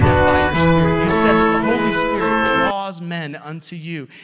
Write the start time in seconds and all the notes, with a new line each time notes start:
0.00 B3 D4 F#4 B4
0.51 E3 E4 B4
0.84 G#4
1.07 A3 A4 C#5
1.62 G#3 B4
2.19 A3 A4 C5
2.47 C4